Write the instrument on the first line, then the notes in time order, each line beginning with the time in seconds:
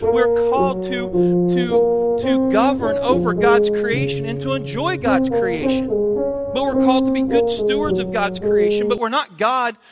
tuba
0.02 A#3
0.58 F#3
1.12 F3
1.71 A#3
2.23 C4
2.82 C#4
3.10 F3
3.36 G#3
3.92 C#3
5.03 C4
5.30 A#3
5.62 C4
5.88 G#3
6.15 C#4
6.72 C4
7.31 A#3
7.57 G#3
7.88 F#3
8.41 G#3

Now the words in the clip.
We're called to, to, to govern over God's creation and to enjoy God's creation. But we're called to be good stewards of God's creation, but we're not God.